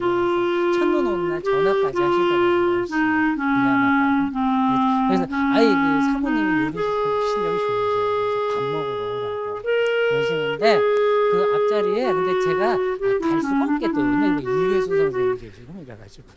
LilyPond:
\new Staff \with { instrumentName = "clarinet" } { \time 4/4 \tempo 4 = 125 f'2. g'4 | f'2 dis'4 cis'4~ | cis'4 c'2 cis'4~ | cis'4 dis'4 gis'2~ |
gis'1 | ais'2 gis'2~ | gis'4 fis'2 g'8 e'8 | cis'8 d'16 e'16 d'4 fis'4 g'8 fis'8 | }